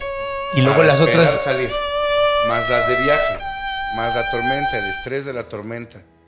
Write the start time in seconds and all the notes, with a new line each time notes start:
0.00 C#5
1.69 D5
2.51 E5
3.39 G5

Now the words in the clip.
Y luego para las otras. salir. Más las de viaje. Más la tormenta, el estrés de la tormenta.